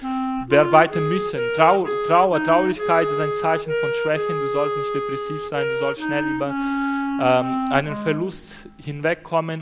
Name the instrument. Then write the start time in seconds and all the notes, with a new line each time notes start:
clarinet
0.00 C4
0.47 F4
0.88 G#4
1.33 A#4
1.82 G#4
2.29 D#4
2.76 G#4
3.65 A#4
4.13 G#4
5.52 A#4
5.97 D#4
6.44 C#4
7.36 C4
7.83 G#3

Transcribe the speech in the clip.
bearbeiten müssen. Trauer, Trauer, Traurigkeit ist ein Zeichen von Schwächen. Du sollst nicht depressiv sein, du sollst schnell über einen Verlust hinwegkommen